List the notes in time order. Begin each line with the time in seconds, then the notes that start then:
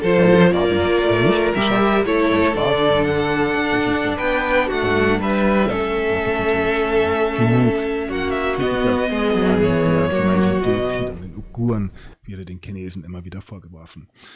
0.00 F3 F4 A4 C5
0.52 A#3 A#4 D5
1.02 A3
1.54 G3 G4 E5
2.05 A3 E4 A4 C#5
2.53 D3 D4 D5
3.04 F#5
3.54 D4
4.16 B3 B4 G5
4.67 A3 F#4 F#5
5.19 G3 B4 E5
5.68 A3 C#4 A4
8.08 A#3 F#4 F#5
8.30 E5
8.59 B3 D#5
9.09 G#3 G#4
9.34 F#3
9.58 E3 C#5
10.10 F#3 A#3 F#4
10.61 B2 F#3 D#5